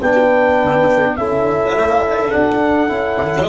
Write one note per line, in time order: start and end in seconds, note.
0.00 1.16 B3
0.00 1.18 D4
0.00 1.15 B4
0.00 1.16 G5
1.16 2.31 C#4
1.16 2.30 E4
1.16 3.45 A4
1.16 2.30 E5
2.30 2.87 D4
2.30 2.89 D4
2.30 3.45 F#5
2.87 3.45 C#4
2.87 3.45 E4